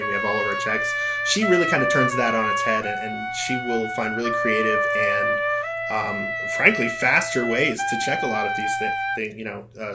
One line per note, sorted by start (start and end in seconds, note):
0.00 0.67 C#5
0.67 1.38 D5
1.41 1.76 E5
1.76 2.10 D5
2.10 2.81 C#5
2.82 4.23 F#5
4.23 5.63 D5
5.63 7.75 E5
7.77 9.18 G5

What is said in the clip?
and we have all of our checks she really kind of turns that on its head and, and she will find really creative and um, frankly faster ways to check a lot of these th- thing, you know uh,